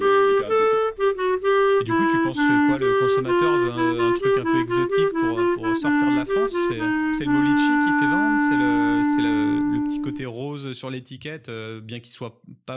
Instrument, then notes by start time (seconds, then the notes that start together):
clarinet
0.00 G4
0.47 A4
0.97 G4
1.15 F#4
1.41 G4
1.85 E4
2.34 D4
2.78 G4
3.24 F4
3.74 E4
3.95 F4
4.19 G4
4.41 E4
4.67 F4
4.88 G4
5.11 E4
5.34 F4
5.59 E4
5.79 D4
6.26 G4
6.51 F4
6.75 D#4
7.22 D4